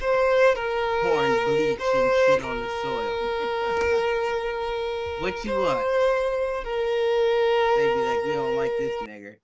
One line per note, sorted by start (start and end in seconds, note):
0.00 0.55 C5
0.55 1.76 A#4
1.79 2.39 C5
2.42 5.45 A#4
5.46 6.64 C5
6.64 9.06 A#4